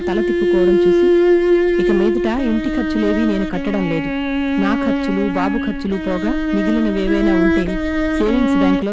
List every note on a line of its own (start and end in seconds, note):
0.00 2.35 F4
2.37 3.52 D#4
3.52 5.87 C#4
5.90 7.06 D#4
7.06 7.65 E4
7.66 8.25 D#4
8.26 8.82 C#4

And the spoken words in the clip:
తల తిప్పుకోవడం చూసి ఇక మీదట ఇంటి ఖర్చులేవీ నేను కట్టడం లేదు. నా ఖర్చులు బాబు ఖర్చులు పోగా మిగిలినవేవైనా ఉంటే సేవింగ్స్ బ్యాంకులో